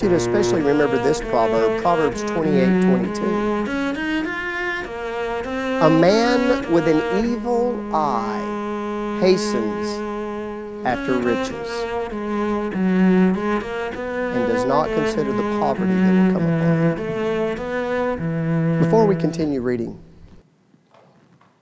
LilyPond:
\new Staff \with { instrumentName = "cello" } { \time 4/4 \tempo 4 = 99 ais,4 ais4 a4 ais8 gis8 | fis4 gis4 cis'8 dis'8 f'4 | ais4 c'4 cis'4 ais4 | gis1~ |
gis2 cis'8 c'8 ais4 | gis4 fis4 gis8 ais8 b4~ | b8 a8 gis4 fis4 e4 | a4 b4 e2 | }